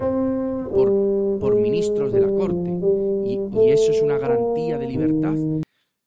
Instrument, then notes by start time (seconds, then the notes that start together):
tuba
0.00 C4
0.71 G3
1.40 G#3
2.12 G3
2.46 F3
2.81 G3
3.54 A3
4.24 A#3
4.94 D#3